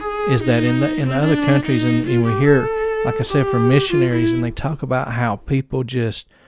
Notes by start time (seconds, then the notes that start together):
0.00 G#4
0.40 D#4
1.05 C4
1.22 D4
1.64 D#4
2.05 F4
2.24 G4
2.44 A4
3.29 G4
3.89 F4
4.11 E4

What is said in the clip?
is that in the in the other countries and, and we hear like I said from missionaries and they talk about how people just